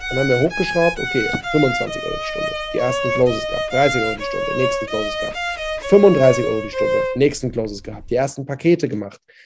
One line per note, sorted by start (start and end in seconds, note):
0.00 0.46 F#5
0.50 0.96 G#5
0.96 1.42 F#5
1.43 1.86 F5
1.86 2.78 D#5
2.78 3.24 C#5
3.26 3.70 D#5
3.70 4.16 F5
4.19 4.87 C#5
4.87 5.33 D#5
5.34 5.57 F5
5.57 5.80 D#5
5.81 6.72 C#5
6.72 7.18 C5